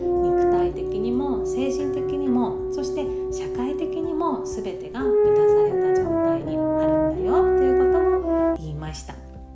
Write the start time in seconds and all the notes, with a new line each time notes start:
0.00 F4
0.71 F#4
4.99 G#4
5.70 F#4
6.05 E4
6.44 D#4
7.15 F#4
8.22 E4